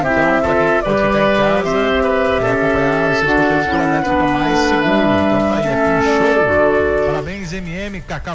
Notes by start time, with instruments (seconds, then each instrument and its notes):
0.00 bassoon C4, clarinet E4, oboe G4, flute E5
0.42 clarinet F4, oboe A4
0.81 bassoon G3, clarinet G4, oboe B4, flute D5
1.63 bassoon C4, oboe C5, flute E5
2.03 oboe B4
2.41 bassoon C#4, oboe A4
3.22 bassoon D4, clarinet F#4, flute F#5
3.65 bassoon C#4, clarinet E4
4.02 bassoon B3, clarinet D4, oboe B4
4.43 bassoon A3
4.81 bassoon G3, flute E5
5.62 bassoon A3, clarinet C#4, oboe A4
6.04 flute D5
6.45 bassoon D3, clarinet F#4